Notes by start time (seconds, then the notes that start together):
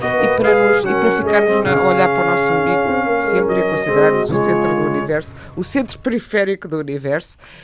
0.00 B3 F#4 B4 D#5
0.17 A#3
0.40 G#3 G#4 F5
0.81 F#3 C#4 A#4 F#5
1.22 G#3 G#4 D#5
1.46 C4
1.65 C#3 C#4 F5
2.64 C#4
2.87 C4
3.05 A#3 A#4
3.24 G#3
3.48 F#3 D#5
3.86 G#3 C4 G#4
4.11 F#4
4.28 C#3 G#3 F4 C#5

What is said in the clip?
e para, nos, e para ficarmos a olhar para o nosso umbigo sempre a considerar-nos o centro do universo, o centro periférico do universo.